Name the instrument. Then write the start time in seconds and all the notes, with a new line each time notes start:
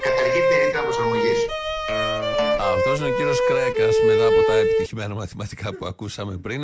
violin
0.00 C5
0.73 A#4
1.48 D#5
2.22 D5
2.61 C5
3.00 B4
3.74 A4